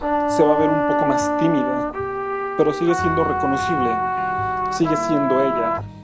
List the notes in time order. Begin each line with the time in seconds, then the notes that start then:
0.01 D4
1.93 G4
2.89 F#4
4.84 E4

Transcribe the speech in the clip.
se va a ver un poco más tímida, pero sigue siendo reconocible, sigue siendo ella.